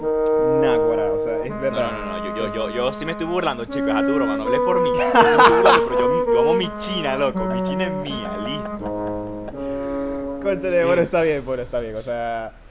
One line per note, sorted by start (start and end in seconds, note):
0.00 1.46 D#3
1.48 3.67 G#3
3.67 4.40 C#4
4.43 5.14 B3
5.14 5.87 A#3
5.88 6.25 B3
6.25 6.60 A#3
6.60 7.32 G#3
7.32 8.06 F#3
8.08 8.79 G#3
8.79 9.52 G#2
9.52 10.98 C#3